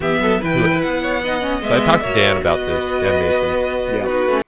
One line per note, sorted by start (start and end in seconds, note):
0.00 0.17 E3
0.00 0.41 B3
0.00 0.20 G4
0.00 0.42 E5
0.19 0.39 F#3
0.19 0.40 A4
0.40 0.84 E3
0.40 1.22 E4
0.40 1.01 B4
0.40 0.80 G5
0.80 1.61 B3
0.80 1.61 F#5
1.01 1.21 C#5
1.23 1.41 D#4
1.23 2.01 D#5
1.41 1.61 C#4
1.61 2.00 G#3
1.61 2.03 B3
1.61 2.43 E5
2.00 2.41 A#3
2.00 4.06 F#4
2.00 2.42 C#5
2.43 4.26 B3
2.43 4.02 B4
2.43 4.06 D#5
4.02 4.42 F#4
4.02 4.42 B4
4.08 4.28 D#4
4.26 4.42 A3
4.26 4.42 C#4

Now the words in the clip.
who So I talked to Dan about this, Dan Mason, Yeah,